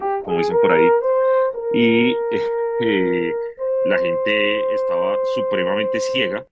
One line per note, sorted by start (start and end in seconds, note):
0.00 0.24 G4
0.27 0.51 G#4
0.51 1.01 A#4
1.01 1.52 C5
1.54 3.57 A#4
3.57 6.47 C5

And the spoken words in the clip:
como dicen por ahí. Y eh, la gente estaba supremamente ciega,